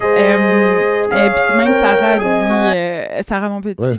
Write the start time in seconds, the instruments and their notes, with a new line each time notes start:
0.00 tuba G#3, trombone G#4, horn C5, trumpet D#5
1.10 tuba C#4, horn C#5, trumpet F5
1.65 tuba C4, trombone A#4, trumpet G5
1.92 tuba A#3
2.17 tuba C4, trombone G#4, horn D#5, trumpet G#5
2.49 trombone F#4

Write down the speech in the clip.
euh, Et puis même Sarah a dit, euh, Sarah mon petit, Ouais.